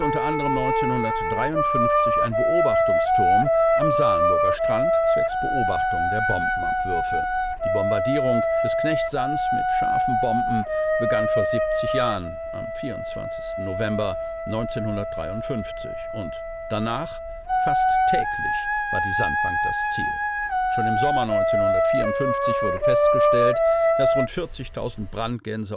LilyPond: \new Staff \with { instrumentName = "flute" } { \time 4/4 \tempo 4 = 79 a'2 d''4 e''4 | fis''8 e''8 d''4 e''4 fis''4~ | fis''2 e''2 | fis''2 dis''2 |
e''1~ | e''2. fis''4 | gis''2. fis''4 | e''4 cis''4 d''4 e''4 | }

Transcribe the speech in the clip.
unter anderem 1953 ein Beobachtungsturm am Salenburger Strand zwecks Beobachtung der Bombenabwürfe. Die Bombardierung des Knechtsands mit scharfen Bomben begann vor 70 Jahren, am 24. November 1953 und danach Fast täglich war die Sandbank das Ziel. Schon im Sommer 1954 wurde festgestellt, dass rund 40.000 Brandgänse